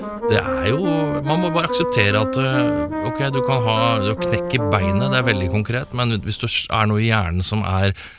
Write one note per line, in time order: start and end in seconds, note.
0.00 0.20 G#3
0.20 0.41 A#3
0.43 0.81 C4
0.81 1.23 D4
1.23 1.65 D#4
1.66 2.07 B3
2.07 2.49 C4
2.51 2.89 D4
2.89 3.30 D#4
3.30 3.72 B3
3.74 4.16 C4
4.16 4.56 F3
4.56 4.77 D3
4.79 5.18 G3
5.18 5.60 C3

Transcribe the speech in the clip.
det er jo Man må bare akseptere at øh, ok, du kan ha du knekk i beinet, det er veldig konkret, men hvis det er noe i hjernen som er